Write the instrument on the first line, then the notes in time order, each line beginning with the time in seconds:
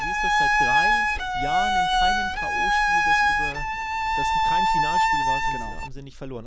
violin
0.00 G#5
1.19 F#5
2.35 G#5
3.54 A5